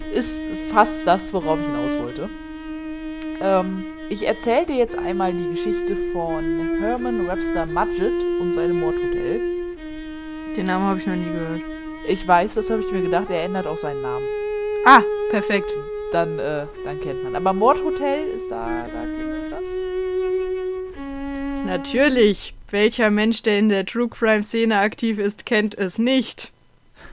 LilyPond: \new Staff \with { instrumentName = "viola" } { \time 4/4 \tempo 4 = 86 dis'2 d'4 dis'4~ | dis'2. f'4~ | f'4 e'4 f'8 e'8 f'4~ | f'2 dis'2~ |
dis'2 fis'4 gis'4~ | gis'1 | fis'2~ fis'8. e'16 dis'4 | fis'2 cis'2 | }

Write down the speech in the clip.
Ist fast das, worauf ich hinaus wollte. Ähm, ich erzähle dir jetzt einmal die Geschichte von Herman Webster Mudgett und seinem Mordhotel. Den Namen habe ich noch nie gehört. Ich weiß, das habe ich mir gedacht, er ändert auch seinen Namen. Ah, perfekt. Dann, äh, dann kennt man. Aber Mordhotel ist da, da klingelt was? Natürlich. Welcher Mensch, der in der True Crime Szene aktiv ist, kennt es nicht.